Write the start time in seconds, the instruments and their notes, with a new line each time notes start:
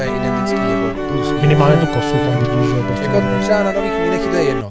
0.00 cello G3, viola B3, violin G4 E5
0.49 viola C#4
0.94 cello D3, viola D4, violin F#4 F#5
1.40 cello E3, violin G4
1.86 cello D3, violin A4
2.34 violin F#4
2.77 cello G3, violin B4 E5
3.72 cello A3, viola C#4, violin A4
4.20 violin G4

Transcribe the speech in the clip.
je identický, jako plus minus. Minimálně tu kosu tam mm. vidíš, že jo, prostě jako tak. třeba na nových mlínech ti to je jedno,